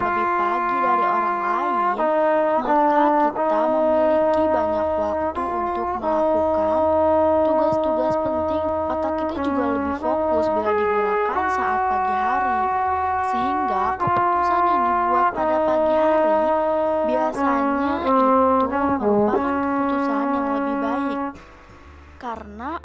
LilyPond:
\new Staff \with { instrumentName = "trombone" } { \time 4/4 \tempo 4 = 90 f'2. dis'4 | d'4 dis'2. | f'4 dis'2.~ | dis'2 cis'4 dis'4 |
gis'4 fis'2.~ | fis'4 f'2 dis'4~ | dis'2 cis'4 c'4 | cis'8 gis8 cis'2. | }